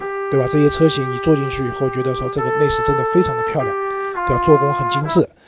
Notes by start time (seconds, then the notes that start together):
0.00 G4
2.37 A4
3.58 G4
4.14 F4
5.04 E4